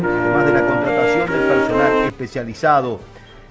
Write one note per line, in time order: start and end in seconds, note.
0.00 0.84 A#2
0.00 1.28 D4
0.00 0.84 F4
0.00 0.86 A#4
0.84 1.26 A#3
0.84 1.27 A#4
0.84 1.27 F5
1.27 1.69 C#4
1.27 2.10 D#4
1.27 1.67 G4
1.27 1.69 A#4
1.67 2.10 C4
1.67 2.09 A4
1.67 2.10 C5